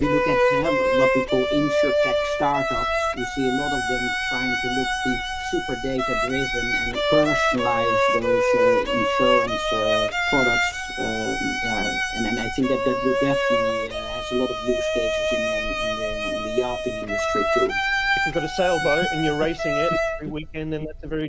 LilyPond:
\new Staff \with { instrumentName = "violin" } { \time 4/4 \tempo 4 = 95 b'4 c''4 d''2 | e''4 fis''2.~ | fis''4. e''8 fis''4 d''8 e''8 | cis''4 b'4 cis''4 dis''4 |
f''4 fis''2. | cis''2 dis''2~ | dis''2. e''4 | g''4 fis''2 e''4 | }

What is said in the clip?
you look at uh, what we call insurtech startups, you see a lot of them trying to look be super data driven and personalize those uh, insurance uh, products. Um, yeah, and, and I think that that will definitely uh, has a lot of use cases in, in in the in the yachting industry too if you've got a sailboat and you're racing it every weekend, then that's a very